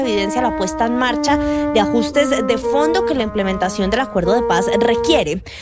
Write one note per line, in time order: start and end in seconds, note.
0.00 1.05 D#4
1.08 2.12 D4
2.12 2.61 C4
2.61 3.13 A#3
3.15 4.21 G#3
4.22 5.23 A#3